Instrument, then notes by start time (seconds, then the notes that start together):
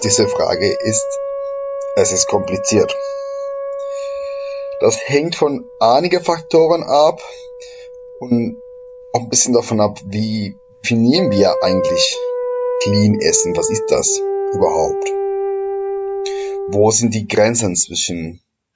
horn
0.00 B4
0.49 C#5
5.30 B4
11.13 C5
12.11 B4
13.09 A4
14.05 G4